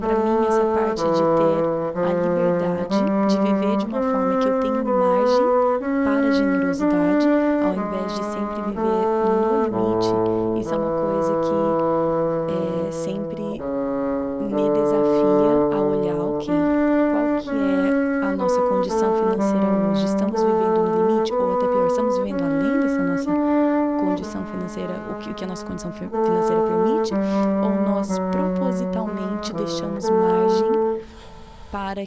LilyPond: \new Staff \with { instrumentName = "bassoon" } { \time 4/4 \tempo 4 = 62 a4 e4 f4 g4 | c'4 b4 cis'4 d'4 | gis4 a4 a,4 e4~ | e2 cis4 d4~ |
d4 d'4 cis'4 b8 a8 | g4 a4 b4 cis'4 | d'4 gis2 a4 | g4 fis4 gis8 e8 a4 | }